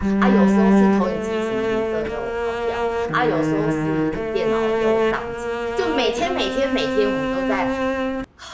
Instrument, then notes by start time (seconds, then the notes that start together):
cello
0.00 G3
1.02 A3
2.07 A#3
3.09 D#3
4.15 A3
5.14 A#3
6.24 C4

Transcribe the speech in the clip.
啊，有时候是投影机什么颜色又跑掉啊，有时候是电脑又宕机，就每天每天每天我们都在